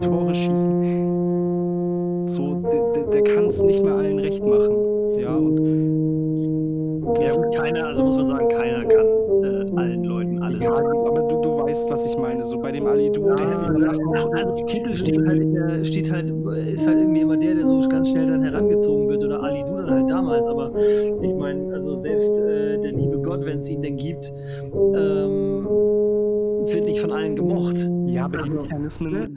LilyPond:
\new Staff \with { instrumentName = "tuba" } { \time 4/4 \tempo 4 = 68 f2. ais8 gis8 | g4 gis4 dis2 | ais4 c'8 ais8 a8 g8 f4 | ais2~ ais8 gis8 g8 dis8 |
ais4 dis2 dis'4 | c'4 gis4 cis'8 c'8 ais8 gis8 | fis4 gis4 cis2 | g4 gis2 f4 | }